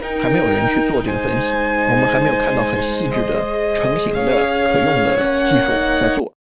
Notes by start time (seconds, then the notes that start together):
0.00 D#4 A#4 G5
1.06 G#3 C5 G#5
3.11 G#4 D#5
4.14 C#4 C#5 F5
5.17 A#3 C#4 F#5
5.67 D#4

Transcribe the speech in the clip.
还没有人去做这个分析，我们还没有看到很细致的。成型的可用的技术在做，